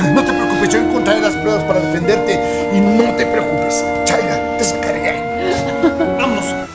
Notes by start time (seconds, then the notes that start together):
0.00 D4 F4 A#4 G#5
0.67 D#4 F#5
1.33 D#3 D#4
2.00 A#3 D4 F5
5.34 C#4
5.98 F#3 F#5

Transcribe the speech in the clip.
No te preocupes, yo encontraré las pruebas para defenderte y no te preocupes. Chaira, te sacaré de ahí. Vámonos.